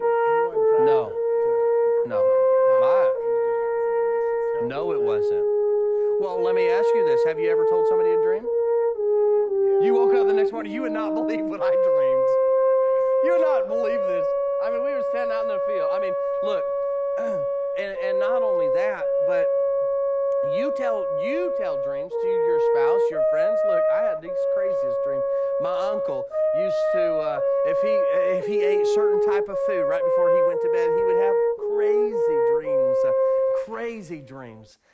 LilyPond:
\new Staff \with { instrumentName = "horn" } { \time 4/4 \tempo 4 = 57 ais'8 a'8 ais'4 c''4 ais'4~ | ais'8 gis'4. ais'4 a'4 | ais'8 gis'8 g'4 dis'4 c''4~ | c''4 cis''2.~ |
cis''4 c''4 cis''2~ | cis''4 ais'4 dis''4 cis''4~ | cis''4 dis''4 cis''4 gis'4 | cis''8 c''8 ais'4 gis'8 ais'8 c''4 | }